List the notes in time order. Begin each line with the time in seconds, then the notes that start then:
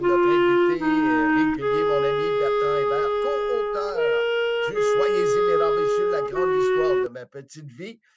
0.00 F4
0.77 D#4
1.58 G#4
3.94 A#4
4.72 G#4
6.32 F#4